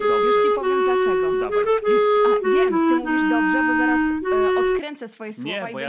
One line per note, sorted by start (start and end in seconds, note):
0.00 0.60 G#4
0.60 1.49 F#4
1.49 1.64 G#4
1.64 1.79 A4
1.81 2.41 G#4
2.41 2.69 F#4
2.69 2.99 E4
3.03 4.21 D#4
4.21 4.79 F#4